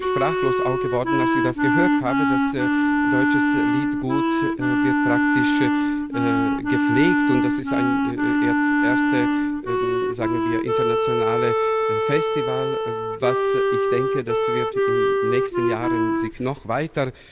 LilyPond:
\new Staff \with { instrumentName = "clarinet" } { \time 4/4 \tempo 4 = 118 fis'2 e'4 d'4 | cis'4 d'2. | e'4 d'2. | cis'4 d'2 cis'4 |
d'2. fis'4 | e'4 a'2.~ | a'2 g'2 | a'4 g'4. f'8 e'4 | }